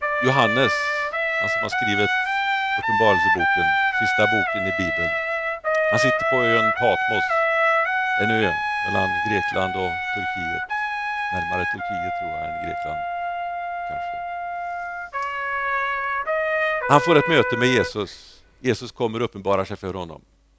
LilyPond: \new Staff \with { instrumentName = "trumpet" } { \time 4/4 \tempo 4 = 107 d''2 e''4 fis''4 | g''4 a''4 g''4 fis''4 | e''2 dis''4 e''4 | fis''4 e''4 fis''4 gis''4~ |
gis''4 fis''2 gis''4~ | gis''4 f''2.~ | f''2. cis''4~ | cis''4 dis''4 b'2 | }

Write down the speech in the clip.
Johannes, han som har skrivit Uppenbarelseboken, sista boken i Bibeln. Han sitter på ön Patmos, en ö mellan Grekland och Turkiet. Närmare Turkiet tror jag än Grekland, kanske. Han får ett möte med Jesus. Jesus kommer och uppenbarar sig för honom.